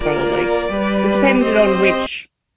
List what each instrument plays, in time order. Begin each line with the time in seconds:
0.00 cello A#3, viola F4, violin A#4 D5
0.69 cello G3, viola G4, violin B4
1.39 cello C4, violin C5 D#5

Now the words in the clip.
probably. It depended on which